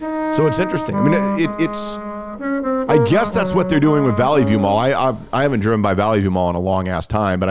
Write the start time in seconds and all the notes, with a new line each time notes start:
0.00 D#4
0.91 G3
1.42 G#3
2.38 C#4
2.62 C4
2.87 A#3
3.09 G#3
3.32 F#3
3.81 G#3
4.30 C#3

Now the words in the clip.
So it's interesting. I mean, it, it's. I guess that's what they're doing with Valley View Mall. I I've, I haven't driven by Valley View Mall in a long ass time, but